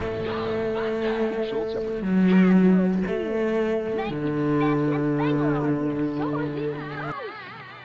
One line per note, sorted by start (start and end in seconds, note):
0.00 2.02 A3
2.02 3.03 F#3
3.07 4.09 A3
4.09 7.12 D3